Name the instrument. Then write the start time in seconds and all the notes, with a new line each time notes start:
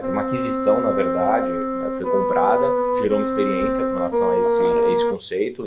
bassoon
0.00 C4
2.02 B3
3.08 C4
4.11 A#3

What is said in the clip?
Teve uma aquisição, na verdade, né, foi comprada, gerou uma experiência com relação a esse, caramba. a esse conceito.